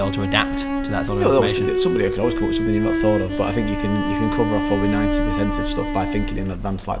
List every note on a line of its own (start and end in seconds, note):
0.00 1.08 C#4
1.08 2.17 F#4
2.21 3.28 E4
3.28 6.55 D4